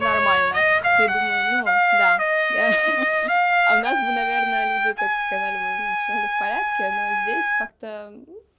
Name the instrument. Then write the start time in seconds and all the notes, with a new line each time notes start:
trumpet
0.00 C#5
0.53 D#5
0.83 F5
1.08 F#5
1.65 F5
2.18 D#5
3.28 F5
3.84 G5
4.96 G#5